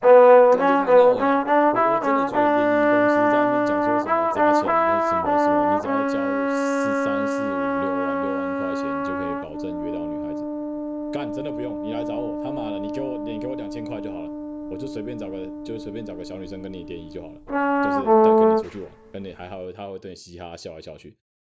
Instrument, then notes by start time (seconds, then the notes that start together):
trombone
0.03 B3
0.58 C#4
0.86 B3
1.18 C#4
1.46 D4
1.75 E4
2.02 C#4
2.34 D4
4.06 E4
4.36 D4
4.67 E4
5.25 D4
5.83 C#4
9.47 D4
17.48 C#4
18.04 A3